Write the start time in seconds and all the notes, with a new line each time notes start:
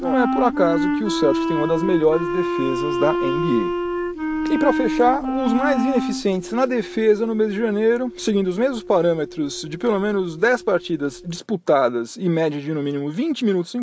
0.00 C4
0.51 D4
1.02 E4
2.08 F4
4.14 D#4
5.19 C4
6.22 F4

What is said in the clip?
Não é por acaso que o Celtics tem uma das melhores defesas da NBA. E para fechar, os mais ineficientes na defesa no mês de janeiro, seguindo os mesmos parâmetros de pelo menos 10 partidas disputadas e média de no mínimo 20 minutos em